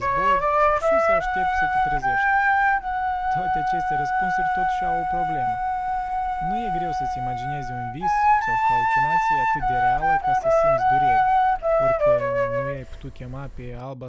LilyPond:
\new Staff \with { instrumentName = "flute" } { \time 4/4 \tempo 4 = 150 cis''4 d''4 e''4 fis''4~ | fis''4 g''2 fis''4~ | fis''1~ | fis''1~ |
fis''1 | gis''4 a''2. | fis''4 g''8 fis''8 e''4 fis''4~ | fis''4 e''4 d''8 cis''4. | }